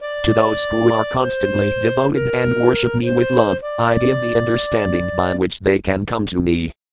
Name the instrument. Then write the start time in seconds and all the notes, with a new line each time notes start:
clarinet
0.00 D5
1.21 C5
2.13 A#4
3.02 C5
3.61 D5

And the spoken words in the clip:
To those who are constantly devoted and worship me with love, I give the understanding by which they can come to me.